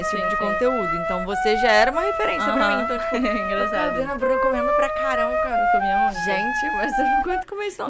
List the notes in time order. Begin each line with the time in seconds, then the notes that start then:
0.00 D#5
0.63 E5
1.28 F#5
1.92 E5
3.21 D#5
4.03 C#5
4.20 C5
4.52 D5
4.84 D#5
5.50 F5
5.79 G5
6.13 G#5
6.91 G5
7.26 F#5